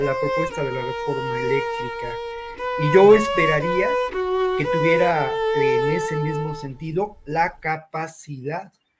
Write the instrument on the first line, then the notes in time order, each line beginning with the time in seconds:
violin
0.00 C5
0.50 A#4
2.58 B4
3.09 C#5
3.60 B4
4.13 F#4
4.63 B4
5.13 A4